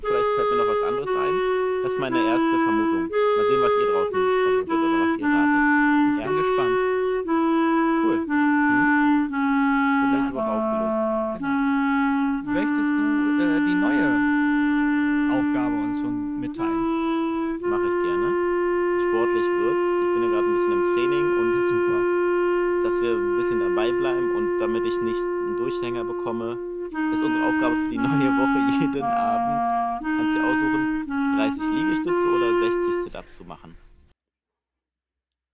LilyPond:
\new Staff \with { instrumentName = "clarinet" } { \time 4/4 \tempo 4 = 58 gis'4 fis'4 e'4 gis'4 | fis'8 e'8 d'4 fis'4 e'4 | d'4 cis'4 a4 cis'4 | d'1 |
e'4 f'2.~ | f'1~ | f'2 dis'4 cis'4 | ais4 dis'4 cis'8 dis'8 f'4 | }